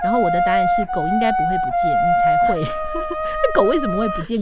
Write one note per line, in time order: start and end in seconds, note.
0.00 0.85 F5
0.86 1.70 F#5
1.70 2.54 F5
2.54 4.23 D#5